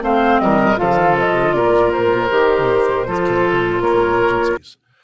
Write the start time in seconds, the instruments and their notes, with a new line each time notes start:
0.00 bassoon A3, clarinet C4, oboe C5, flute F5
0.39 bassoon G3, oboe A#4, flute D#5
0.76 bassoon F3, clarinet F4, oboe A4, flute F5
1.18 flute D#5
1.53 bassoon A#3, oboe A#4, flute D5
1.92 flute C5
2.29 bassoon D#3, clarinet G4
3.07 bassoon F3, clarinet F4, oboe A4
3.80 bassoon A#3, oboe A#4, flute C#5